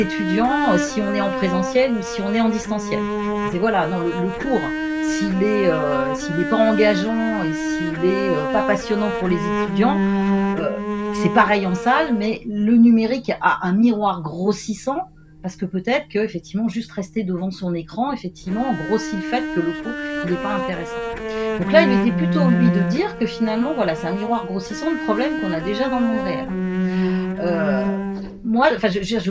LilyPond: \new Staff \with { instrumentName = "cello" } { \time 4/4 \tempo 4 = 68 dis'8 d'8 c'4 ais4 gis4 | ais4 dis'4 c'4 d'4 | dis'4 c'4 ais8 gis8 g4 | gis4 ais4 dis2~ |
dis1~ | dis4 dis'4. d'8 c'8 ais8 | a8 g8 f4 ais2 | dis'4 c'4 fis4 g4 | }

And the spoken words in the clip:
étudiants si on est en présentiel ou si on est en distanciel. c'est voilà, non, le, cours, s'il est n'est pas engageant et s'il est pas passionnant pour les étudiants, c'est pareil en salle, mais le numérique a un miroir grossissant parce que peut-être que effectivement juste rester devant son écran, effectivement, grossit le fait que le cours il n'est pas intéressant. Donc là, il était plutôt lui de dire que finalement, voilà, c'est un miroir grossissant de problèmes qu'on a déjà dans le monde réel. Euh, moi, enfin, je,